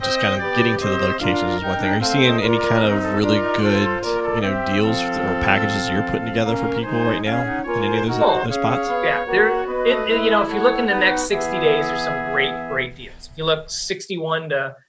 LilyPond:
<<
  \new Staff \with { instrumentName = "flute" } { \time 4/4 \tempo 4 = 149 g''2 dis''4 f''4 | g''4 f''8 dis''8 d''4 dis''4 | d''4 c''4 d''4 e''4 | f''1~ |
f''4 gis''4 f''8 fis''8 gis''4 | fis''4 f''2 fis''4 | dis''4 e''4 fis''2 | e''1 | }
  \new Staff \with { instrumentName = "oboe" } { \time 4/4 dis''4 d''4 c''4 ais'4~ | ais'4 c''4 ais'4. a'8 | ais'4 a'4 ais'8 a'8 g'4 | a'1 |
ais'4 c''4 gis'4 cis''8 c''8 | ais'8 c''8 cis''2. | b'2 cis''4 b'8 fis'8 | gis'1 | }
  \new Staff \with { instrumentName = "clarinet" } { \time 4/4 c''4 g'2 f'4 | dis'8 d'8 c'4 f'4 dis'4 | f'2. c'4~ | c'1 |
cis'4 dis'4 cis'8 dis'8 f'4 | fis'4 gis'2 fis'4~ | fis'4 e'2 dis'4 | b1 | }
  \new Staff \with { instrumentName = "bassoon" } { \time 4/4 c'4 b4 c'4 d'4 | dis'4 a4 ais4 c'4 | d'8 dis'8 f'4 ais4 c'4 | f1 |
ais4 gis4 cis'4 ais4 | dis'4 cis'4 b4 ais4 | b8 a8 gis4 a4 b4 | e1 | }
>>